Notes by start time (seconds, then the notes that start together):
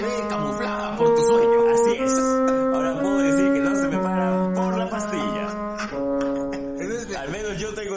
0.00 G#3
0.97 A#3
1.96 C4
2.94 C#4
3.91 F#3
4.90 G#3
5.90 C#3